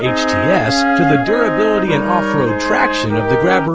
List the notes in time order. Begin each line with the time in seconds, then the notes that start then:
0.00 C4 D#4 G#4 D#5
0.61 C#4 F5
1.24 C4 D#4 D#5
1.85 G3 A#4 C#5
2.45 G#3 G#4 C5
3.08 D#3 G4 A#4
3.41 C#4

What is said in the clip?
HTS to the durability and off-road traction of the Grabber